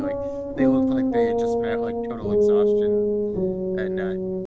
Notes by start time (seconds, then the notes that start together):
0.00 C#4
0.58 C4
1.12 A#3
2.23 G#3
3.35 F#3